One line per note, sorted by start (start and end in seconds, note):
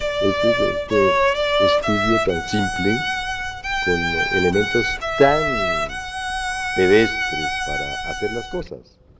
0.00 0.88 D5
0.89 1.34 C#5
1.34 1.80 D5
1.82 2.28 E5
2.29 3.62 F#5
3.62 4.52 G5
4.52 4.98 F#5
5.01 5.88 E5
5.88 8.61 F#5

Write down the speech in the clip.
este, este estudio tan simple, con elementos tan pedestres para hacer las cosas.